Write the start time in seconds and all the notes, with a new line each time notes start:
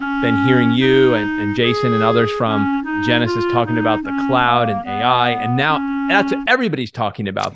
0.00 C#4
0.78 D#4
1.61 G#4
2.46 C#4
2.83 D#4
3.24 F4
3.63 D#4
4.02 C#4
4.43 A#3
4.84 B3
5.68 C#4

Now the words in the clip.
been hearing you and, and Jason and others from Genesis talking about the cloud and AI, and now that's what everybody's talking about.